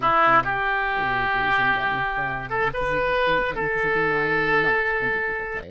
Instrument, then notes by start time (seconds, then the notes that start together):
oboe
0.01 E4
0.44 G4
2.49 A4
2.73 B4
3.54 A4